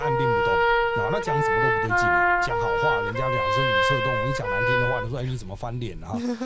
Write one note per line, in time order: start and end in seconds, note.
0.00 1.25 A#4
1.25 1.88 A4
1.88 2.48 F4
2.48 3.11 A#4
3.14 4.40 C5
4.42 5.05 B4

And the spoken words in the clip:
按兵不动啊，那讲什么都不对劲了。讲好话，人家讲是你策动；你讲难听的话，你说哎，你怎么翻脸啊？